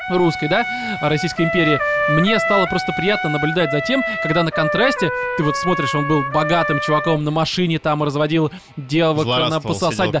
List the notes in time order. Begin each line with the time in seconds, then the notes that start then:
0.00 F#5
1.36 E5
1.79 D5
2.25 E5
2.66 F#5
3.58 E5
4.51 D5
4.96 B4
5.41 C#5
6.31 D5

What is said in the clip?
русской, да, Российской империи, мне стало просто приятно наблюдать за тем, когда на контрасте ты вот смотришь, он был богатым чуваком на машине, там разводил девок на пососать, сидел, да.